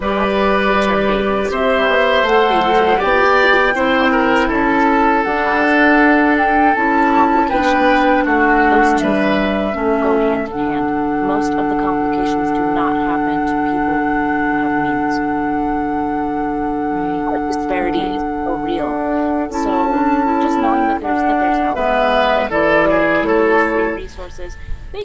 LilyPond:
<<
  \new Staff \with { instrumentName = "flute" } { \time 4/4 \tempo 4 = 80 d''2 e''4 fis''4 | g''2 a''4 fis''4~ | fis''8 g''8 a''4 g''4 fis''4 | e''2 fis''2~ |
fis''1~ | fis''1~ | fis''2 a''4. g''8 | fis''4 e''4 d''4 cis''4 | }
  \new Staff \with { instrumentName = "oboe" } { \time 4/4 b'2 c''2 | d''4 c''8 ais'8 a'2~ | a'2 b'4 fis'4 | b'4 a'2.~ |
a'1~ | a'1~ | a'1~ | a'4 b'4 a'8 gis'8 a'4 | }
  \new Staff \with { instrumentName = "clarinet" } { \time 4/4 g'2. a'4 | g'4 e'2 d'4~ | d'4 e'4 d'2~ | d'4 cis'4 d'2~ |
d'1~ | d'1~ | d'2 e'8 d'8 e'4 | d'4 b4 e'2 | }
  \new Staff \with { instrumentName = "bassoon" } { \time 4/4 g2 c'8 b8 a4 | b4 c'4 cis'4 d'4~ | d'4 cis'4 b4 a4 | g4 a4 d2~ |
d1~ | d1~ | d4 d'4 cis'2 | d'4 gis4 e4 a4 | }
>>